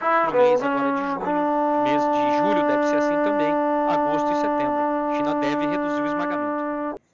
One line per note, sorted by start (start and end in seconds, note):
0.01 0.31 E4
0.31 0.59 B3
0.59 1.20 C#4
1.24 6.97 D4